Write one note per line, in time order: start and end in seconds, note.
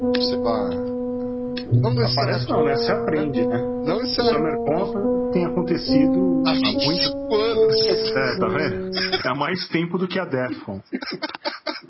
0.00 1.67 B3
1.70 2.53 B2
2.53 3.33 A#3
3.33 4.17 B3
4.20 5.01 A#3
5.01 5.84 B3
5.87 6.70 C4
6.72 7.53 C#4
7.53 8.35 A3
8.35 9.18 F#3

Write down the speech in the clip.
sei lá. Não necessariamente. Aparece não, né? Se aprende, né? Não necessariamente. SummerCon tem acontecido Há há muito 25 anos. É, tá vendo? É há mais tempo do que a Defcon.